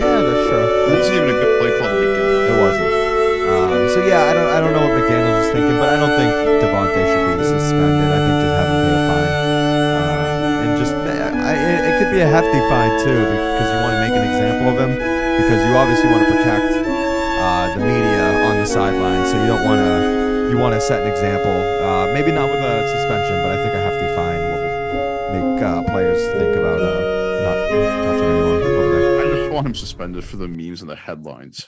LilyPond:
<<
  \new Staff \with { instrumentName = "violin" } { \time 4/4 \tempo 4 = 65 d''2 e''2 | d''4 e''4 fis''4 e''4 | fis''1~ | fis''16 gis''4 a''4 fis''4.~ fis''16~ |
fis''16 gis''2 a''4 gis''8.~ | gis''16 fis''2 f''4.~ f''16~ | f''1~ | f''4 dis''2 cis''4 | }
  \new Staff \with { instrumentName = "clarinet" } { \time 4/4 a'4 b'2 a'4 | b'4 a'2.~ | a'1~ | a'16 b'4 cis''2 b'8.~ |
b'2~ b'16 cis''4 gis'8.~ | gis'16 fis'4 gis'2~ gis'8.~ | gis'1 | ais'2 gis'2 | }
  \new Staff \with { instrumentName = "viola" } { \time 4/4 fis'2 g'4 fis'4~ | fis'4 e'4 d'4. cis'8 | d'1~ | d'4~ d'16 e'2 dis'8.~ |
dis'16 e'2. dis'8.~ | dis'16 cis'4 dis'4 cis'4.~ cis'16~ | cis'1~ | cis'2 c'4 f'4 | }
  \new Staff \with { instrumentName = "tuba" } { \time 4/4 d'8 cis'8 b8 a8 g4 a4 | b4 cis'4 d'4 a4 | d2.~ d16 d'8 cis'16~ | cis'16 b4 a2 b8.~ |
b16 e'4 dis'4 cis'4 b8.~ | b16 ais4 c'4 cis'4.~ cis'16~ | cis'16 cis2~ cis8. cis'8 c'8 | ais8 gis8 fis4 gis4 cis4 | }
>>